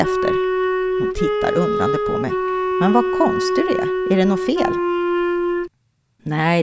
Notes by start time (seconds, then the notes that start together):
0.00 F#4
1.14 G#4
2.26 F#4
4.52 F4